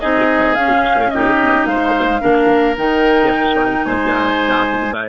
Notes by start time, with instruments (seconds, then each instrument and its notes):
0.00 bassoon C4, clarinet D#4, oboe G#4, flute D#5
0.54 bassoon C#4, clarinet C#4, flute F5
1.10 clarinet D#4, oboe G4, flute D#5
1.65 bassoon G#3, oboe C5, flute F5
2.20 bassoon A#3, clarinet D4, oboe A#4
2.77 bassoon D#3, clarinet D#4, flute G5
3.84 bassoon G#3, oboe C5, flute G#5